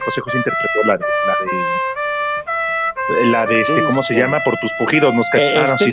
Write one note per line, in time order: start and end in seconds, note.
0.00 0.25 C5
0.27 0.47 D5
0.47 0.97 E5
1.00 1.46 D5
1.46 1.95 C5
1.95 2.44 D5
2.46 2.95 E5
2.96 3.45 C5
3.45 3.93 D5
3.93 4.92 E5
4.92 5.90 F5